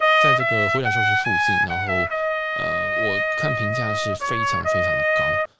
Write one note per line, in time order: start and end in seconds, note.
0.00 0.39 D#5
0.39 0.81 E5
0.84 1.24 F#5
1.24 1.66 G#5
1.69 1.87 F#5
1.87 2.08 E5
2.10 4.20 D#5
4.20 4.62 C#5
4.64 5.45 D#5